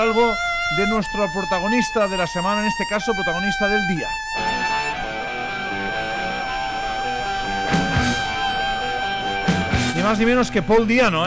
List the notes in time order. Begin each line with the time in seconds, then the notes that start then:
0.00 F5
1.01 A5
1.99 A#5
2.99 G5
3.96 A5
4.95 G5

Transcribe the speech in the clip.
algo de nuestro protagonista de la semana, en este caso protagonista del día. Ni más ni menos que Paul Diano,